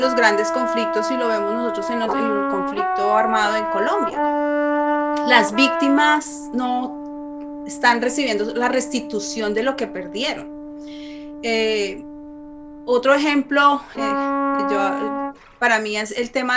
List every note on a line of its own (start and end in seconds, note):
0.00 2.07 E4
2.11 2.76 C#4
2.76 3.43 F#4
3.43 4.12 E4
4.13 5.51 D4
5.51 6.18 E4
6.18 13.94 D4
13.97 15.34 C#4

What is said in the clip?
los grandes conflictos y lo vemos nosotros en, el conflicto armado en Colombia. Las víctimas no están recibiendo la restitución de lo que perdieron. Eh, otro ejemplo, eh, yo, para mí es el tema